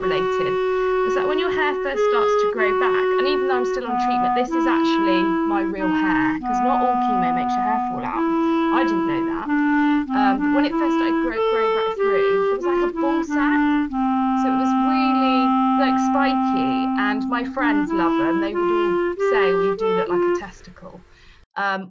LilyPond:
\new Staff \with { instrumentName = "clarinet" } { \time 4/4 \tempo 4 = 94 fis'2. gis'4 | fis'2 b4 e'4~ | e'4 dis'4 b2~ | b8. e'2 d'4 c'16~ |
c'16 d'8 e'4 a'4 g'4 f'16~ | f'16 e'8 d'4 c'2~ c'16~ | c'2.~ c'8 d'8 | e'4 f'4 g'4 a'8 f'8 | }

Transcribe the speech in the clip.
related, was that when your hair first starts to grow back, and even though I'm still on treatment, this is actually my real hair because not all chemo makes your hair fall out. I didn't know that. Um, but when it first started grow- growing back through, it was like a ball sack. So it was really like spiky, and my friends love them. They would all say, "Oh, you do look like a testicle," um,